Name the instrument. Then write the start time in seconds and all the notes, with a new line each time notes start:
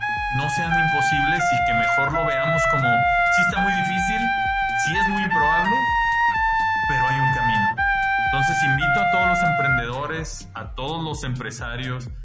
trumpet
0.00 G#5
0.70 G5
1.39 F5
2.13 E5
2.81 F5
3.55 G5
4.93 A5
5.10 G#5
5.29 A5
5.65 A#5
6.33 A5
7.76 G5
8.79 F5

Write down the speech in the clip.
no sean imposibles y que mejor lo veamos como si está muy difícil, si es muy improbable, pero hay un camino. Entonces invito a todos los emprendedores, a todos los empresarios,